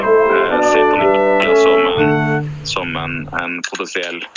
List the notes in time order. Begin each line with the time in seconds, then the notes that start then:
0.00 A3 E4 A4 C5
0.24 G4
0.49 B3 D4 F#4 D5
0.72 A3
0.97 G3 B4 E5
1.44 A3 C#4 A4
1.94 D3 A3 F#5